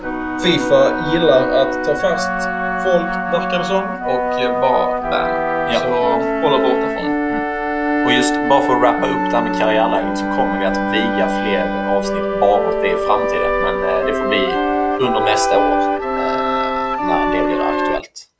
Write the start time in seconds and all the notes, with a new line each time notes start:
0.00 B2 D#4 F#4 B4
1.97 F#3 A#3 C#5
3.97 B3 D#5
5.01 E3 G4 E5
5.98 A3 C#4 A4
6.99 D4 F#5
8.97 F#3 A5
9.99 G3 B4 G5
12.00 G4 D5
12.49 A3
13.00 B3 D5
14.00 C4 C5 E5
14.46 D4 F#5
15.00 E4 B4 G5
15.50 D4
15.97 C4 E5 A5
16.97 D4 F#4 D5
17.49 C5